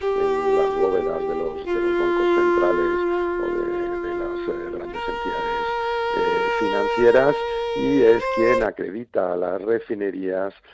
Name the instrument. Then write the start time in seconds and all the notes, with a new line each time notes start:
violin
0.00 G4
1.64 F4
4.93 A#4
8.19 C5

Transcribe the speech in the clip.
en las bóvedas de los, de los bancos centrales o de, las eh, grandes entidades financieras, y es quien acredita a las refinerías